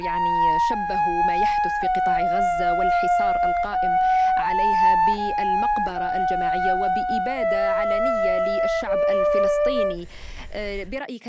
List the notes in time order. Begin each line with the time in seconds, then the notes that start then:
0.00 A#5
0.72 G#5
1.82 F#5
2.18 F5
3.69 F#5
4.41 A5
5.15 G#5
5.93 F#5
7.35 E5
8.86 D5